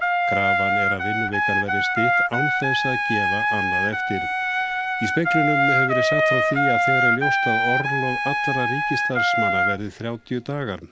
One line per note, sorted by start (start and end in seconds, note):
0.00 0.98 F5
0.98 1.31 F#5
1.32 1.64 G#5
1.67 1.95 F#5
1.95 2.28 F5
2.32 2.62 F#5
2.62 3.91 G#5
3.91 5.22 F#5
5.24 5.88 F5
5.88 6.54 D#5
6.54 7.19 F5
7.20 7.83 G5
7.83 9.13 G#5
9.14 9.79 F5